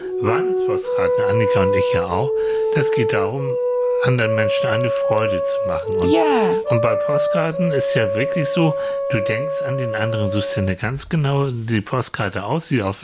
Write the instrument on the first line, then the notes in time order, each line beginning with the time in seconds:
horn
0.00 F#4
0.83 B4
2.09 A4
3.36 B4
4.17 C#5
5.83 A4
6.64 D5
7.50 C#5